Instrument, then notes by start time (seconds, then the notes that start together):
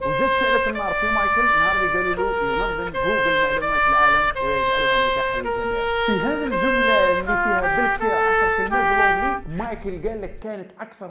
oboe
0.00 C5
0.74 D5
2.17 A#4
2.93 C5
3.60 D5
4.34 C5
5.44 A#4
6.50 C5
7.26 F4
7.61 G4
7.99 A4
8.70 G4